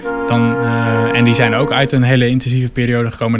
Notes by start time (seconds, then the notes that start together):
0.00 A#3 C#4 F4 A#4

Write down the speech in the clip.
Dan, en die zijn ook uit een hele intensieve periode gekomen.